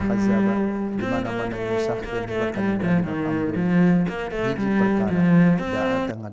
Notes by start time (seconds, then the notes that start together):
0.00 G3
1.01 C4
1.26 A#3
1.52 A3
2.04 A#3
2.28 A3
2.54 G3
2.82 F3
3.03 D#3
3.55 F3
4.08 A#3
4.31 A3
4.56 G3
5.09 F3
5.59 C4